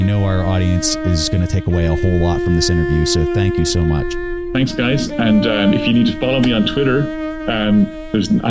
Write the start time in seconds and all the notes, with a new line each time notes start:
0.00 D#4
1.70 F4
4.66 D#4
5.09 D4
5.92 D#4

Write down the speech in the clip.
know our audience is going to take away a whole lot from this interview. So thank you so much. Thanks, guys. And um, if you need to follow me on Twitter, um, there's, I